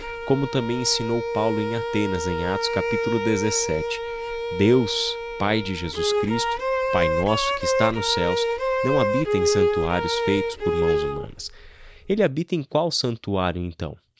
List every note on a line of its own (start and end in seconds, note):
0.00 5.93 A#4
5.94 6.27 G#4
6.28 6.59 A#4
6.59 7.25 C5
7.27 7.60 C#5
7.60 7.93 C5
7.94 8.58 A#4
8.58 9.24 C5
9.24 9.89 G#4
9.89 10.55 A#4
10.59 11.25 G#4